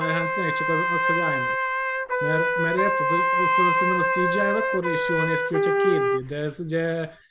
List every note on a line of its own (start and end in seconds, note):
0.00 2.07 C5
2.09 2.76 B4
2.76 4.82 C5
4.82 5.51 B4
5.53 6.22 G4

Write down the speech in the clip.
Wire, hanem tényleg csak az, az hogy IMAX. Mert, mert érted, szóval szerintem a CGI akkor is jól néz ki, hogyha 2D, de ez ugye,